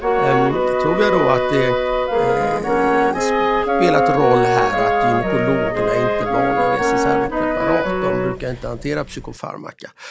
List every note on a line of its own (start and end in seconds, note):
0.00 0.51 A#3
0.00 2.10 F#4
0.00 0.52 C#5
0.00 0.50 F#5
0.50 2.07 B3
0.50 2.61 B4
0.50 2.06 D#5
2.07 2.36 A#3
2.07 2.62 G#4
2.07 2.59 F5
2.39 2.64 G#3
2.62 3.13 A#3
2.62 3.15 C#4
2.62 3.13 C#5
2.62 3.12 F#5
3.12 3.65 C4
3.12 4.18 G#4
3.12 3.65 D#5
3.12 3.64 G#5
3.65 3.91 C#4
3.65 5.74 C#5
3.65 4.17 F5
3.92 4.18 C4
4.17 4.70 A#3
4.17 4.70 F#4
4.17 4.69 F#5
4.70 5.22 G#3
4.70 5.23 G#4
4.70 5.21 F5
5.21 5.74 F#3
5.21 5.71 A#4
5.21 6.25 D#5
5.71 6.27 G#3
5.71 6.76 G#4
5.71 6.24 C5
6.24 6.54 C#4
6.24 7.29 C#5
6.24 6.76 F5
6.54 6.78 B3
6.76 7.29 A#3
6.76 7.27 C#4
6.76 7.28 F#5
7.27 7.81 B3
7.27 7.53 D#4
7.27 8.35 B4
7.27 7.82 D#5
7.56 7.82 E4
7.82 8.36 F#3
7.82 8.37 F#4
7.82 8.34 C#5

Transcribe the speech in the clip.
um, tror jag då att det eh, spelat roll här att gynekologerna inte är vana vid SSRI-preparat. De brukar inte hantera psykofarmaka